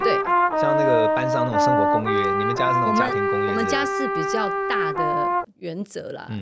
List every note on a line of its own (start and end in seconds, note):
0.00 0.25 G4
0.26 0.51 F4
0.51 1.52 D#4
1.52 2.02 D4
2.05 2.55 G4
2.56 3.07 F4
3.09 4.95 G4
4.95 5.45 F4